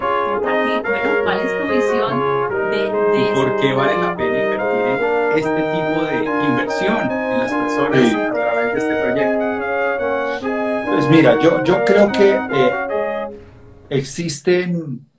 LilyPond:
<<
  \new Staff \with { instrumentName = "trumpet" } { \time 4/4 \tempo 4 = 144 cis''4 dis''4 f''4 dis''4~ | dis''4 cis''4 ais'4 c''4~ | c''4 d''4 dis''4 f''4~ | f''4 g''2 gis''4 |
g''4 gis''2 g''4 | f''4 fis''4 gis''8 fis''8 f''4 | fis''4 gis''2 fis''4 | f''4 fis''4 f''4 dis''4 | }
  \new Staff \with { instrumentName = "horn" } { \time 4/4 gis'2 cis''2 | c''4 gis'4 ais'4 gis'4~ | gis'2 ais'4 c''4 | ais'1~ |
ais'4 c''4 ais'4. dis''8 | d''4 dis''2 cis''4~ | cis''4 dis''4 ais'4. c''8 | d''4 dis''4 cis''2 | }
  \new Staff \with { instrumentName = "trombone" } { \time 4/4 f'4 dis'4 ais'2 | gis'8 fis'8 f'4 dis'2~ | dis'4 f'4 dis'2 | d'4 dis'2 f'4 |
dis'2 f'4 g'8 gis'8 | ais'2 gis'2 | cis'4 gis'4 f'4 fis'4 | ais'4 dis'4 f'8 fis'8 gis'4 | }
  \new Staff \with { instrumentName = "tuba" } { \time 4/4 cis'4 c'4 ais8 gis8 fis4 | gis4 cis4 g4 gis4 | g4. f8 g4 gis4 | ais4 dis4 dis'4 d'4 |
cis'4 c'4 d'4 dis'4 | ais4 dis'8 cis'8 c'4 cis'4 | ais4 c'4 d'4 dis'4 | ais4 c'4 cis'4 gis4 | }
>>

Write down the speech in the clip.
Compartir, bueno, ¿cuál es tu visión? de... de ¿Por qué vale la pena invertir en este tipo de inversión en las personas a través de este proyecto? Pues mira, yo, yo creo que eh, existen,